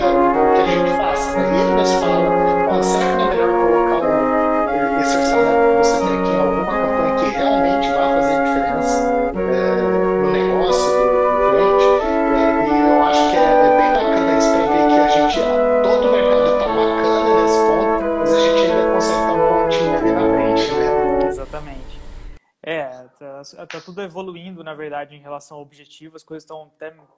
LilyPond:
<<
  \new Staff \with { instrumentName = "flute" } { \time 4/4 \tempo 4 = 90 gis'2 ais'4 gis'4 | ais'8 c''8 cis''4 dis''4 f''4~ | f''4 dis''2 f''4~ | f''2 cis''2 |
d''2 e''4 fis''4 | g''4 e''4 fis''4 e''4 | d''4 cis''2 b'4 | cis''4 b'4 a'2 | }
  \new Staff \with { instrumentName = "flute" } { \time 4/4 f'8 fis'8 gis'4. fis'8 gis'4 | fis'4 ais'4 gis'2 | ais'2 gis'2~ | gis'2 ais'2 |
b'2 a'2 | b'4 a'2 b'4~ | b'4 a'2 b'4~ | b'8 a'4 gis'8 e'4 fis'4 | }
  \new Staff \with { instrumentName = "horn" } { \time 4/4 cis'1~ | cis'4 f'4 dis'4 cis'4~ | cis'2 c'4 cis'4~ | cis'4 b4 fis'2~ |
fis'4 g'4 e'4 d'4~ | d'4 e'4 d'4 b4~ | b4 e'2.~ | e'4.~ e'16 d'16 cis'4 d'8 cis'8 | }
  \new Staff \with { instrumentName = "bassoon" } { \time 4/4 cis8 dis8 f8 cis8 fis4 f4 | fis4 ais4 c'4 cis'4 | ais4 fis4 gis4 cis'4~ | cis'4 cis4 fis2 |
b2 cis'4 d'4 | b4 cis'4 d'4 gis4~ | gis4 a2 gis4 | a4 e4 a,4 d4 | }
>>